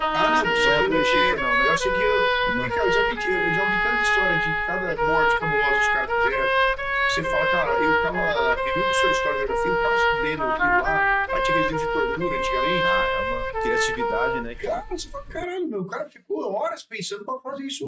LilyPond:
\new Staff \with { instrumentName = "oboe" } { \time 4/4 \tempo 4 = 133 dis'4 ais'4 b'4 cis''4 | b'2 ais'4 gis'4~ | gis'2. ais'4 | gis'4. ais'8 c''4 cis''4 |
c''4 ais'4 gis'8 ais'8 c''4~ | c''4 ais'2 dis'8 f'8 | g'4 c''4 ais'4 c''4~ | c''2 a'4 ais'4 | }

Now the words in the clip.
Ah, não, porque Não você é falou que. não, né? Eu achei que. Eu, Não é- Cara, eu já, vi, eu já ouvi tanta história de cada morte cabulosa os caras fizeram. Que você fala, cara, eu ficava. Minha professora de história e geografia, eu ficava lendo os livros lá. Aí tinha aqueles livros de tortura antigamente. Ah, é uma criatividade, né? Cara, você fala, caralho, meu, o cara ficou horas pensando pra fazer isso.